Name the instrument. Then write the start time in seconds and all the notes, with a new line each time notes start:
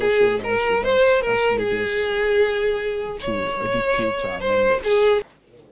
violin
0.00 G#4
0.43 A#4
0.83 C5
1.21 A#4
1.58 G#4
3.21 C#5
4.40 C5
4.83 G#4